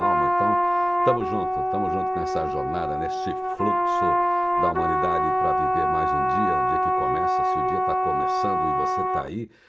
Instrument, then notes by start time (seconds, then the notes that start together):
trombone
0.00 F4
1.19 F#4
3.58 F4
4.75 F#4